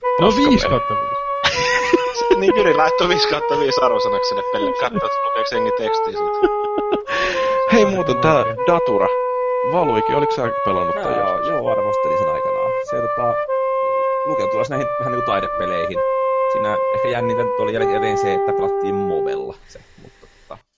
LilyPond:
\new Staff \with { instrumentName = "saxophone" } { \time 4/4 \tempo 4 = 98 b'4 cis''4. b'4 ais'8 | b'4 gis'8 ais'8 b'2 | cis''4 b'8 a'8 gis'4. cis''8 | c''4 cis''4 b'2 |
a'4 cis''4 d''4 c''4~ | c''4 d''4 c''2 | d''2 c''2 | b'4 g'2. | }